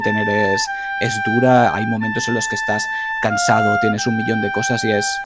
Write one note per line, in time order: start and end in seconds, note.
0.00 0.66 A5
0.66 1.98 G5
1.99 3.28 A5
3.28 3.94 F5
3.96 5.24 G5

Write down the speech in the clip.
tener es, es dura, hay momentos en los que estás cansado, tienes un millón de cosas y es,